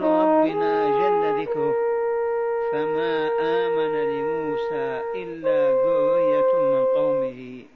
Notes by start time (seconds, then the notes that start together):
0.00 D#4
0.47 G#4
1.46 A#4
5.42 C5